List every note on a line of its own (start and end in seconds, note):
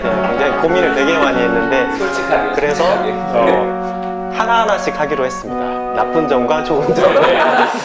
0.00 0.34 F#3
0.00 0.32 A3
0.00 0.67 C#4
0.00 0.98 F#4
0.34 0.66 G#3
0.34 0.68 B3
0.66 0.99 A3
0.66 2.31 C#4
0.66 0.97 F#4
0.97 1.32 G#3
0.97 1.30 F4
0.97 1.31 G#4
1.32 1.65 F#3
1.32 1.98 F#4
1.32 1.99 A4
1.65 1.97 B2
1.97 2.63 C#3
1.97 2.65 F4
1.97 2.66 G#4
2.31 2.64 B3
2.64 5.45 F#3
2.64 5.43 A#3
2.64 7.40 F#4
2.64 4.61 F#4
4.61 5.43 C#5
5.43 7.40 B2
5.43 7.40 B3
5.43 6.77 D#5
6.78 7.40 B4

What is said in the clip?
되나 굉장히 고민을 되게 많이 했는데 솔직하게. 그래서 솔직하게. 어, 하나하나씩 하기로 했습니다. 나쁜 점과 좋은 점. 네.